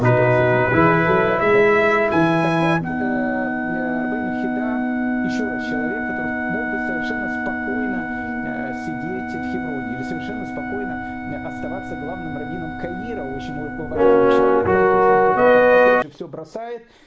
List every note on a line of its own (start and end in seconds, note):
0.00 0.70 B2
0.00 0.71 D#4
0.00 0.71 F#4
0.00 1.39 B4
0.72 1.07 E3
0.72 2.80 E4
0.72 1.05 G#4
1.05 1.40 F#3
1.05 1.40 A4
1.39 2.10 G#3
1.39 13.96 B4
1.39 2.09 E5
2.11 2.80 E3
2.11 2.80 G#5
2.80 13.94 B3
2.80 13.95 D#4
2.80 15.36 F#5
13.94 14.64 A#3
13.94 14.65 C#4
13.94 14.65 F#4
14.65 15.35 F#3
14.65 16.02 F#4
14.65 15.35 A#4
15.35 16.02 B3
15.35 16.02 B4
15.35 16.02 D#5